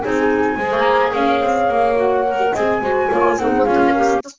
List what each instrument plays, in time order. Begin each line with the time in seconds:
0.00 double bass C4, clarinet D#4, horn G#4, flute G#5
0.56 double bass G#3, clarinet G#4, horn C5
1.13 double bass C#4, horn C#5, flute F5
1.40 double bass C4
1.68 double bass A#3
1.96 clarinet F#4, flute F#5
2.27 clarinet A#4
2.52 double bass C4, clarinet G#4, horn D#5, flute G#5
2.80 double bass G#3, clarinet F#4, horn C5
3.10 double bass A#3, clarinet F4, horn C#5
3.37 double bass C4, clarinet D#4, horn G#4, flute F#5
3.64 double bass C#4, clarinet F4, flute F5
3.91 clarinet G4, horn A#4